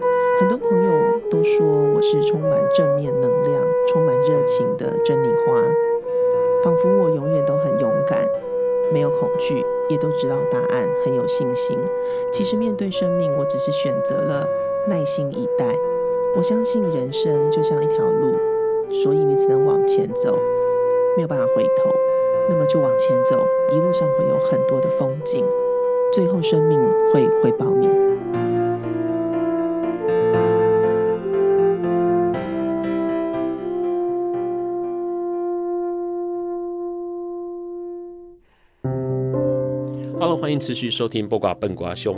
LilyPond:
\new Staff \with { instrumentName = "horn" } { \time 4/4 \tempo 4 = 50 b'8 ais'8 gis'4 cis''8 b'4. | ais'4 b'4 cis''4 b'4~ | b'2~ b'8. cis''4~ cis''16~ | cis''8. b'4. a'4. g'16~ |
g'8. b'4 c''2~ c''16~ | c''4 b'4 a'4 g'8 f'8 | e'4 a'4 g'8 f'8 e'4 | f'1 | }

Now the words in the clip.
很多朋友都说我是充满正面能量、充满热情的珍妮花，仿佛我永远都很勇敢，没有恐惧，也都知道答案，很有信心。其实面对生命，我只是选择了耐心以待。我相信人生就像一条路，所以你只能往前走，没有办法回头。那么就往前走，一路上会有很多的风景，最后生命会回报你。欢迎持续收听《播瓜笨瓜兄》。